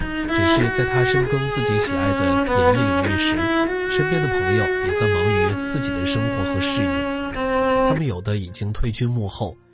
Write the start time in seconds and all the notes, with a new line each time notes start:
0.00 D#4
0.29 E4
0.63 F#4
1.24 G#4
1.86 C#4
2.46 B3
2.74 C#4
3.07 D#4
3.37 E4
3.67 F#4
4.89 G#4
5.50 C#4
7.34 C4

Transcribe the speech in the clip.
只是在他深耕自己喜爱的演艺领域时。身边的朋友也在忙于自己的生活和事业，他们有的已经退居幕后，